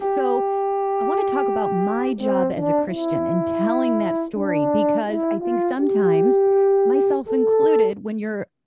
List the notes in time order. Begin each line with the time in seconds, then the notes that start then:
0.00 G4
2.18 C4
2.56 D4
2.87 E4
4.34 D4
5.08 E4
5.40 F4
5.78 G4
7.26 A4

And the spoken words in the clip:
So I want to talk about my job as a Christian and telling that story because I think sometimes, myself included, when you're